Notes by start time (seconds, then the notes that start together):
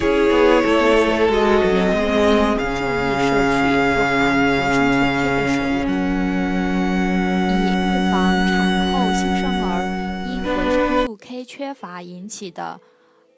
0.00 C#4 E4 G#4 C#5
0.30 B3
0.63 A3 A4
1.28 G#3 F#4 D#5
1.63 F#3
1.91 G#3 G#4
1.99 C4
2.58 C#3 F5
2.65 C#4
5.87 F#3 A#4 F#5
10.43 B3 D4 B4